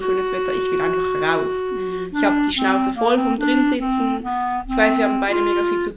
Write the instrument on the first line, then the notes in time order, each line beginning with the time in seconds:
clarinet
0.00 F#4
2.11 D4
2.54 C4
2.94 A#3
3.15 C4
3.37 D4
3.77 C4
4.21 B3
4.67 C4
5.28 F4